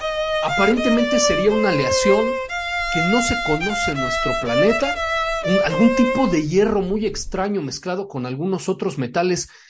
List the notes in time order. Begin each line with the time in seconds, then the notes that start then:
0.00 D#5
0.48 F5
0.76 D#5
0.97 D5
1.49 C5
2.48 F5
3.60 G5
3.69 F5
3.95 E5
4.46 D5
4.69 E5
4.83 F5
4.95 E5
5.43 D5
5.68 C5